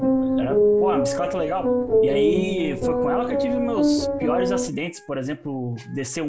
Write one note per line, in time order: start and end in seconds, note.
0.00 0.47 C4
0.49 0.93 G#3
0.93 1.63 C#4
1.63 1.86 B3
1.89 2.09 A3
2.09 2.33 G#3
2.33 2.80 F#3
2.81 3.28 B3
3.30 3.75 C#4
3.75 3.98 D4
3.98 4.21 C#4
4.21 4.67 B3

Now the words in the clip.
Era, pô, uma bicicleta legal. E aí foi com ela que eu tive meus piores acidentes, por exemplo, descer um